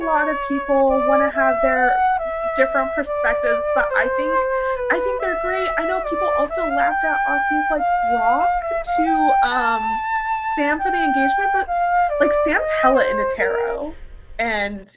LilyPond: \new Staff \with { instrumentName = "flute" } { \time 4/4 \tempo 4 = 139 cis''2 d''4 e''4 | fis''4 e''2 d''4~ | d''4 c''2 b'4 | e''2 d''4 e''8 f''8 |
g''2 f''2 | e''8 f''8 g''4 a''2~ | a''4 g''2 f''4 | d''4 dis''4 c''4 ais'4 | }